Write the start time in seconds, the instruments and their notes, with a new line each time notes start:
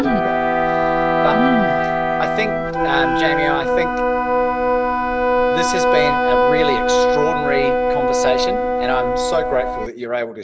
0.00 bassoon E3, clarinet B3, oboe G4, flute E5
2.71 clarinet E4, oboe B4, flute G5
3.59 bassoon B3, clarinet D#4, flute F#5